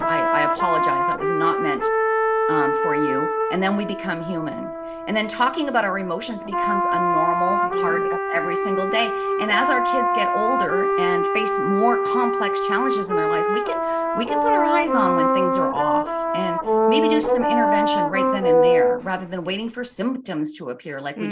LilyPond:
\new Staff \with { instrumentName = "trombone" } { \time 4/4 \tempo 4 = 101 e'4 f'4 g'4 a'4~ | a'2 e'2~ | e'2. f'4~ | f'4 g'2. |
f'2 g'2~ | g'2 gis'4 e'4 | d'4 c'4. d'8 e'4 | a4 b16 d'4~ d'16 c'8 b4 | }